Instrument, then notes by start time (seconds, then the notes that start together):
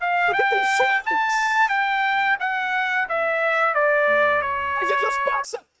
trumpet
0.00 F5
0.33 G5
1.05 A5
1.69 G5
2.39 F#5
3.08 E5
3.74 D5
4.41 C#5